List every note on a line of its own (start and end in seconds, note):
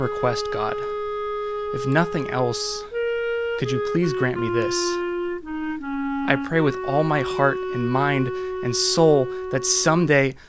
0.00 2.89 G#4
2.90 3.62 A#4
3.62 3.98 G#4
3.99 4.32 F#4
4.32 5.40 F4
5.42 5.78 D#4
5.78 6.50 C#4
6.53 10.10 F#4